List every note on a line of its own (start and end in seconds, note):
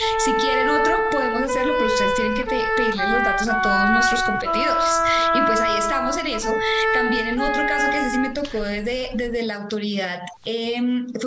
0.00 1.47 A4
1.47 2.45 B4
2.46 2.95 A4
2.96 3.46 G4
3.46 4.44 F#4
4.44 6.40 E4
6.42 7.37 A4
7.37 8.35 G#4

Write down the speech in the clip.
Si quieren otro, podemos hacerlo, pero ustedes tienen que pedirle los datos a todos nuestros competidores. Y pues ahí estamos en eso. También en otro caso que ese sí me tocó desde, desde la autoridad, em, fue